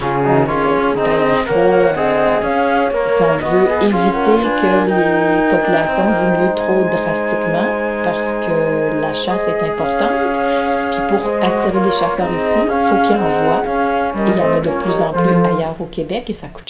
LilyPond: <<
  \new Staff \with { instrumentName = "flute" } { \time 4/4 \tempo 4 = 123 gis'4 cis''4 dis''4 fis''4~ | fis''4 f''4 cis''4 dis''4 | f''8 fis''8 gis''4 g''2~ | g''4. gis''2~ gis''8~ |
gis''2. dis''4 | f''2. dis''4 | cis''4 dis''4 f''4 fis''4 | f''4 dis''4 cis''4 c''4 | }
  \new Staff \with { instrumentName = "horn" } { \time 4/4 f'8 fis'8 gis'2 cis''4 | dis''4 cis''2 b'4 | gis'8 ais'8 b'8 ais'2~ ais'8 | c''1~ |
c''1 | cis''2. c''4 | ais'4 gis'2.~ | gis'4 ais'8 c''8 f'8 g'8 a'4 | }
  \new Staff \with { instrumentName = "trombone" } { \time 4/4 cis'8 dis'8 f'4 dis'4 ais'4 | gis'2 ais'4 fis'8 gis'8 | f'2 dis'2~ | dis'1~ |
dis'2. gis'4~ | gis'2.~ gis'8 fis'8 | f'4 dis'4 cis'4 dis'4 | cis'4. c'8 cis'8 dis'8 f'4 | }
  \new Staff \with { instrumentName = "cello" } { \time 4/4 cis4 cis'4 c'4 ais4 | c'4 cis'4 ais4 b4 | cis'4 d'4 dis'4. d'8 | c'8 ais8 gis2.~ |
gis1 | cis'2. gis4 | ais4 c'4 cis'4 c'4 | cis'4 g8 a8 ais4 f4 | }
>>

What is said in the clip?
Euh, ben, il faut, euh, si on veut éviter que les populations diminuent trop drastiquement, parce que la chasse est importante, puis pour attirer des chasseurs ici, il faut qu'ils en voient. Et il y en a de plus en plus ailleurs au Québec et ça coûte